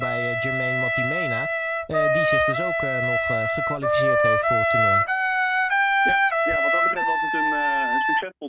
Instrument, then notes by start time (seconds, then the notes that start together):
trumpet
0.00 E5
1.92 D#5
2.53 E5
3.82 D5
4.42 E5
5.07 F#5
5.70 G5
6.31 E5
6.96 A5